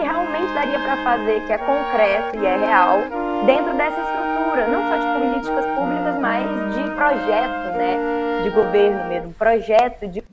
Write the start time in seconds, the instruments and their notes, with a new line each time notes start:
0.00 bassoon G#3, clarinet D#4, oboe C5, flute G#5
1.55 bassoon A#3, clarinet A#4, oboe C#5, flute G5
2.31 bassoon C4, clarinet D#4, oboe C5, flute G#5
3.09 bassoon D4, clarinet F4, oboe A#4, flute F5
3.87 bassoon D#4, clarinet D#4, flute G5
4.63 bassoon A#3, clarinet D4, flute F5
5.40 bassoon D#3, clarinet D#4, flute G5
5.79 bassoon F3, clarinet D4, flute F5
6.17 bassoon G3, clarinet D#4, flute D#5
6.92 bassoon G#3, oboe C5, flute F5
7.72 bassoon A#3, clarinet D4, oboe A#4
8.49 bassoon D#3, clarinet A#3, flute G5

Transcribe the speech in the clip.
realmente daria para fazer, que é concreto e é real, dentro dessa estrutura, não só de políticas públicas, mas de projeto, né? De governo mesmo, projeto de,